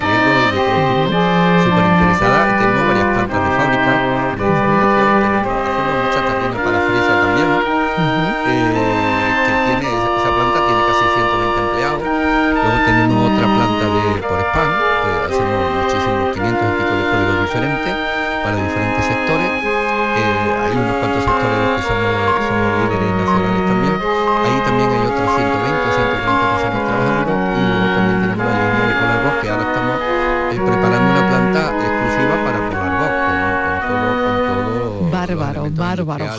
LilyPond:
<<
  \new Staff \with { instrumentName = "oboe" } { \time 4/4 \tempo 4 = 55 dis''4 d''2 c''4 | d''4 dis''4 f''4 g''4 | a''4 ais''2 g''8 a''8 | ais''4 f''4 dis''4 f''4 |
g''4 gis''2 f''4~ | f''4 dis''2 f''4~ | f''4 fis''4 f''4 dis''4 | cis''4 b'4 cis''4 dis''4 | }
  \new Staff \with { instrumentName = "oboe" } { \time 4/4 d''8 c''4. b'4 g'4 | b'4 c''4 ais'2 | c''4 d''2 ais'4 | dis''4 d''4 c''4 ais'4~ |
ais'4 gis'4 c''4 cis''4~ | cis''2 c''4 cis''4~ | cis''8 b'8 ais'4 gis'4 fis'8 gis'8 | ais'4 gis'4 fis'2 | }
  \new Staff \with { instrumentName = "saxophone" } { \time 4/4 dis'8 g'8 gis'8 d'8 g'8 f'8 dis'4 | g'2 f'4 dis'4~ | dis'4 f'2 dis'4~ | dis'4 ais'8 gis'8 g'4 f'4 |
dis'2 gis'2 | ais'2 gis'2 | cis'2 b8 cis'8 dis'8 f'8 | fis'4 dis'4 cis'4 b4 | }
  \new Staff \with { instrumentName = "cello" } { \time 4/4 c'4 f4 g4 c4 | g4 c'4 d'4 dis'4 | c'4 ais2 dis'4 | g8 gis8 ais4 c'4 d'4 |
dis'4 c'4 gis4 cis'8 c'8 | ais8 gis8 fis4 gis4 cis'8 b8 | ais8 gis8 fis4 gis8 ais8 b4 | fis4 gis4 ais4 b4 | }
>>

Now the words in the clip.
riesgo y de todo tipo súper interesadas. Tenemos varias plantas de fábrica, de fabricación. Tenemos hacemos mucha tarrina para fresa también eh, que tiene esa planta tiene casi 120 empleados. Luego tenemos otra planta de por spam, pues hacemos muchísimos 500 y pico de códigos diferentes para diferentes sectores. Eh, hay unos cuantos sectores en los que somos los- somos líderes nacionales también. Ahí también hay otros 120 o 130 personas trabajando y luego también tenemos la línea de Polar Box que ahora estamos eh, preparando una planta exclusiva para Polar Box con, con todo con todo Bárbaro, bárbaro,